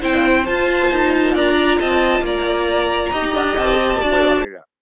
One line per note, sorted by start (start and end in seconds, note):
0.00 0.47 C4
0.00 0.45 E4
0.00 1.33 C5
0.00 0.45 G5
0.45 3.12 F4
0.45 0.91 F4
0.45 1.34 A5
0.91 1.34 D#4
1.34 1.78 D4
1.34 1.78 D5
1.34 1.80 A#5
1.79 2.20 C4
1.79 2.23 D#5
1.79 2.24 A5
2.20 3.09 A#3
2.20 3.11 D5
2.20 3.57 A#5
3.11 3.35 D#4
3.11 4.01 G4
3.11 4.00 D#5
3.35 3.57 D4
3.57 4.01 C4
3.57 4.45 A5
4.00 4.45 D4
4.00 4.45 F#4
4.00 4.44 D5